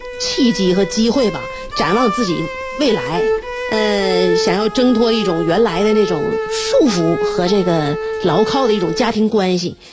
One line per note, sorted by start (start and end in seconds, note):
0.00 1.13 B4
1.13 1.70 C5
1.71 2.28 D5
2.28 2.85 C5
2.88 3.12 B4
3.12 3.41 A4
3.42 3.98 B4
3.98 4.55 A4
4.57 5.70 G#4
5.70 6.84 A4
6.86 7.43 G#4
7.44 9.15 A4